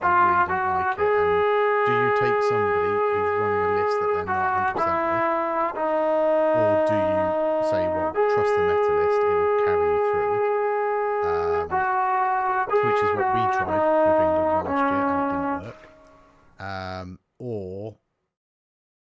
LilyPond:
\new Staff \with { instrumentName = "trombone" } { \time 4/4 \tempo 4 = 123 f'4 fis'4 gis'2~ | gis'1~ | gis'8. fis'4 e'2 dis'16~ | dis'1~ |
dis'8. gis'2.~ gis'16~ | gis'1 | fis'2 gis'4 fis'4 | dis'2 cis'2 | }